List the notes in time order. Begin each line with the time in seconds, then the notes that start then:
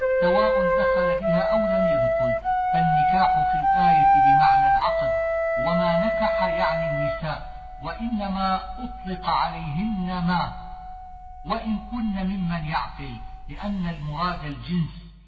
0.00 C5
1.21 E5
2.41 F#5
3.61 G5
4.83 E5
7.19 F#5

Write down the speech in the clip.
سواء دخل بها أو لم يدخل. فالنكاح في الآية بمعنى العقد. وما نكح يعني النساء وإنما أطلق عليهن ما وإن كن ممن يعقل. لأن المراد الجنس